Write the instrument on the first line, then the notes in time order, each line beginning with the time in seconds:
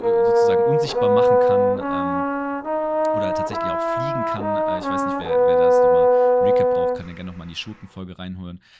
trombone
0.00 A#3
0.93 B3
1.79 C#4
2.64 D#4
3.52 E4
4.40 D#4
4.81 C#4
5.25 B3